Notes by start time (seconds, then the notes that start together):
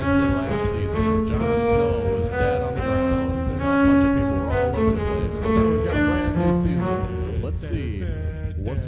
0.00 C#4
0.49 G#3
0.94 A3
1.40 A#3
2.31 B3
2.78 C4
3.59 C#4
4.50 B3
4.75 A3
4.97 G#3
5.43 A3
5.91 D4
6.34 F3
6.80 F#3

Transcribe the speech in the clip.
end of the last season jon snow was dead on the ground and a bunch of people were all over the place. So now we've got a brand new season. Let's see what's